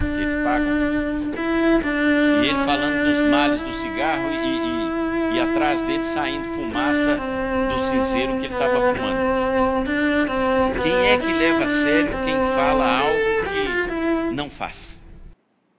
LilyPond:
\new Staff \with { instrumentName = "cello" } { \time 4/4 \tempo 4 = 134 d'2. e'4 | d'4. cis'8 d'2 | e'1~ | e'2. d'4 |
c'2. b4 | c'2 d'4 c'4 | b4 e'4 d'4 c'4~ | c'4 a'4 g'8 f'8 e'4 | }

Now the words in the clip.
porque eles pagam. E ele falando dos males do cigarro e, e, e atrás dele saindo fumaça do cinzeiro que ele estava fumando. Quem é que leva a sério quem fala algo que não faz?